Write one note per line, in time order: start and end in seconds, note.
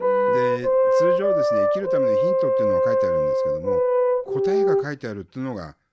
0.00 0.60 B4
0.63 1.21 C5
1.21 1.81 D5
1.83 3.63 C5
3.63 4.23 B4
4.26 4.85 G4